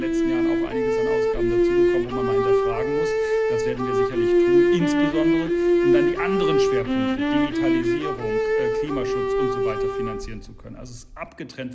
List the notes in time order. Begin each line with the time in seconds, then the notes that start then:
0.00 E4
0.71 A4
1.37 F4
2.10 G4
2.73 A4
3.77 G4
4.13 F4
4.79 D4
5.12 E4
5.47 F4
6.15 G4
6.86 C4
7.17 D4
7.52 E4
7.83 F4
8.01 G4
8.18 A4
8.87 G4